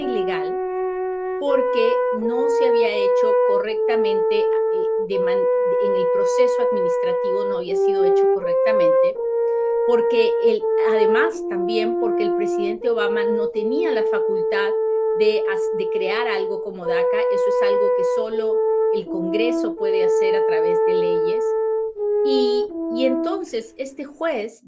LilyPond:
\new Staff \with { instrumentName = "horn" } { \time 4/4 \tempo 4 = 82 fis'2 b'4 ais'4 | b'4 a'2 b'4~ | b'2~ b'8 g'4 c''8~ | c''8 ais'2 a'4 f'8~ |
f'4. ais'4 a'4.~ | a'2. b'4~ | b'4 a'4 e'4 a'4~ | a'2 gis'4 e'4 | }